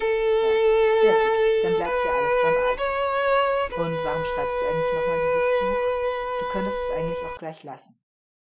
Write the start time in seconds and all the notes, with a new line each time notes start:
0.00 A4
1.85 B4
2.77 C#5
3.70 B4